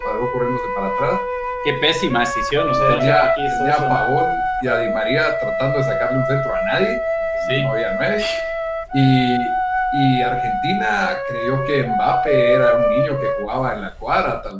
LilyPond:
\new Staff \with { instrumentName = "flute" } { \time 4/4 \tempo 4 = 142 b'1~ | b'4 cis''4 d''4 e''4 | fis''2. e''4~ | e''1~ |
e''1~ | e''4 fis''2.~ | fis''2 cis''2 | fis''4 d''2 cis''4 | }